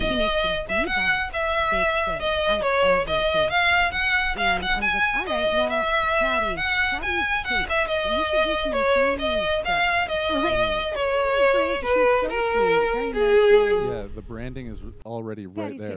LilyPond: \new Staff \with { instrumentName = "violin" } { \time 4/4 \tempo 4 = 137 dis''4. e''8 fis''4 e''4~ | e''4 dis''4 cis''4 dis''4 | f''4 fis''4 f''8 fis''8 gis''4 | dis''4 e''2 fis''4 |
gis''4 fis''8 e''8 dis''2 | cis''4 dis''4 f''4 dis''4~ | dis''4 cis''2 b'4 | ais'2 gis'2 | }